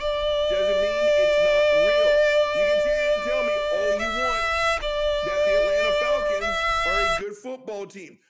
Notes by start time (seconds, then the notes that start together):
0.00 D5
3.99 E5
4.81 D5
6.40 E5